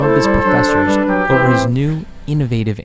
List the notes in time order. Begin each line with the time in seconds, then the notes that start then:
0.00 A3 E4 A4 C5
0.22 G3
0.42 F#3 D4
0.66 D3
0.84 G3 B4
1.07 F#3 G4
1.27 E3 C4 C5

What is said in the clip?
of his professors over his new innovative